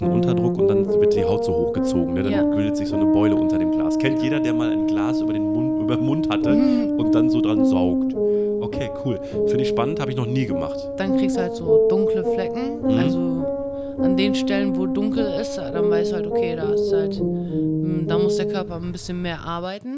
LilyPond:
\new Staff \with { instrumentName = "tuba" } { \time 4/4 \tempo 4 = 103 f4 g8 gis8 ais4 c'4 | d'4 dis'2.~ | dis'2. d'4 | dis'4 c'4 gis4 cis'4 |
gis2 cis'4 c'8 ais8 | a4 ais4 c'4 cis'4 | c'2 cis'4 gis4 | ais8 gis8 g8 f8 dis4 gis4 | }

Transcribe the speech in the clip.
einen Unterdruck und dann wird die Haut so hochgezogen. Ne? Dann Ja. bildet sich so eine Beule unter dem Glas. Kennt jeder, der mal ein Glas über den Mund, über den Mund hatte und dann so dran saugt. Okay, cool. Finde ich spannend, habe ich noch nie gemacht. Dann kriegst du halt so dunkle Flecken. Mhm. Also an den Stellen, wo dunkel ist, dann weißt du halt, okay, da ist halt, da muss der Körper ein bisschen mehr arbeiten